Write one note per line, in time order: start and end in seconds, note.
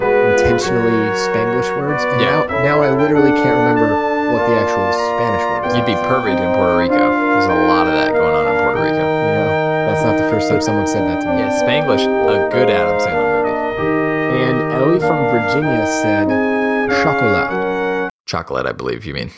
0.00 0.60 G#3
0.00 0.60 B3
0.00 0.32 F#4
0.00 0.61 B4
0.33 0.64 F4
0.60 1.86 F#3
0.60 2.48 F#4
0.60 1.84 A#4
0.60 1.86 C#5
1.84 2.49 B3
1.84 2.46 B4
1.84 2.48 D5
2.48 3.12 C#4
2.48 3.11 E4
2.48 4.34 A4
2.48 2.79 E5
2.81 2.97 F#5
2.98 3.14 G5
3.11 4.36 D4
3.11 3.76 F#5
3.76 4.97 A5
4.34 5.61 A#3
4.34 6.23 F4
4.34 6.21 D5
4.97 5.60 A#5
5.62 6.26 B3
5.62 6.87 G5
6.25 6.88 C4
6.25 6.88 D#4
6.25 7.18 C5
6.88 7.49 D4
6.88 7.81 F4
6.88 7.49 F5
7.18 11.24 A#4
7.49 8.11 D#4
7.49 8.11 G5
7.83 8.43 D#4
8.11 8.73 A#3
8.11 8.75 F5
8.43 8.74 D4
8.74 9.99 D#3
8.74 11.24 D#4
8.74 10.30 G5
10.00 10.94 D#4
10.30 10.62 F5
10.65 12.51 G5
10.95 11.27 D4
11.24 11.58 C4
11.24 11.86 D4
11.24 11.87 D5
11.58 11.86 B3
11.86 12.17 C4
11.86 13.11 D#4
11.86 12.50 G4
12.21 12.50 A#3
12.50 13.10 G#3
12.50 13.12 C5
12.50 13.43 F5
13.10 13.72 A#3
13.10 13.74 D4
13.10 16.24 A#4
13.43 14.99 D#5
13.77 14.99 D#3
13.77 15.00 G4
14.99 15.62 A#3
14.99 15.62 D4
14.99 15.61 F5
15.61 16.87 D#4
15.61 16.25 D#4
15.61 16.24 G5
16.24 16.87 C4
16.24 17.48 G#4
16.24 16.88 G#5
16.87 18.10 C#4
16.87 17.49 C#4
16.87 17.49 F5
17.48 18.10 F#3
17.48 18.10 A#4
17.48 18.10 F#5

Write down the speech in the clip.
intentionally Spanglish words. And Yeah. now, now I literally can't remember what the actual Spanish word is. You'd be the perfect in Puerto Rico. There's a lot of that going on in Puerto Rico. You know, that's not the first time someone said that to me. Yeah, Spanglish, a good Adam Sandler movie. And Ellie from Virginia said chocolat. Chocolate, I believe you mean.